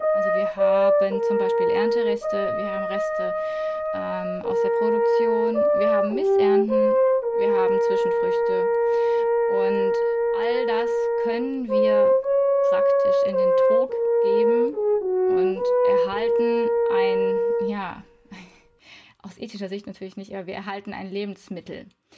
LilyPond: \new Staff \with { instrumentName = "horn" } { \time 4/4 \tempo 4 = 108 dis''4 d''4 ais'2 | dis''1 | ais'2 d''4 g'4 | c''4 ais'2.~ |
ais'1~ | ais'4 c''4 cis''2 | c''4 ais'4. gis'8 fis'4 | b'4 ais'2. | }